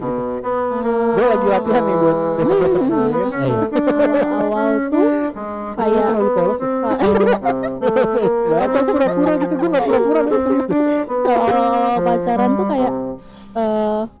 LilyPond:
\new Staff \with { instrumentName = "bassoon" } { \time 4/4 \tempo 4 = 146 b,4 b4 ais4 b4 | e2. a8 b8 | cis'8 a8 d'2 cis'4 | d'4 gis4 a4 b4 |
c'4 g4 c4 a4 | ais4 c'4 f2 | ais4 c'4 d'4 b4 | c'4 f4 g4 c4 | }